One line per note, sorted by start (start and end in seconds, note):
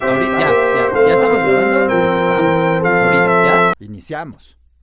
0.00 0.46 C4
0.00 0.94 G4
0.00 1.88 C5
0.00 0.93 E5
0.46 0.93 A#3
0.94 1.41 A3
0.94 3.73 C4
0.94 1.88 F5
1.44 1.91 G3
1.88 2.36 F3
1.88 2.79 A#4
1.88 2.82 G5
2.36 2.83 E3
2.79 3.73 F3
2.79 3.73 A4
2.79 3.27 F5
3.27 3.73 E5